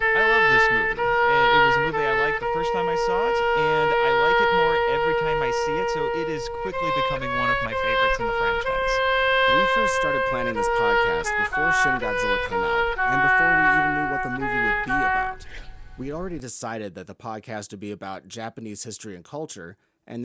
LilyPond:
\new Staff \with { instrumentName = "oboe" } { \time 4/4 \tempo 4 = 125 a'2 ais'2 | a'4 ais'2.~ | ais'1~ | ais'2 c''4 cis''4 |
c''4 ais'4 c''2~ | c''2 ais'4. gis'8 | fis'4 b'4 ais'4 fis'4~ | fis'2 gis'4 fis'4 | }